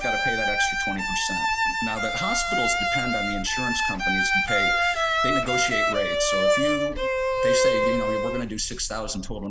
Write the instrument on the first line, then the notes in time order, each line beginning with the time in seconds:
violin
0.00 G5
0.97 A5
1.96 F5
3.46 A5
3.99 G5
4.47 F5
4.95 E5
5.47 F5
5.70 E5
5.93 D5
6.96 C5